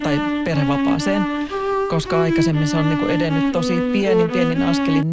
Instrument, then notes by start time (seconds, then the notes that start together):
viola
0.00 D4
0.51 C#4
0.98 D4
1.50 G4
2.05 F#4
2.27 E4
2.53 D4
3.28 C#4
3.52 B3
4.05 A3
4.29 B3
4.54 C#4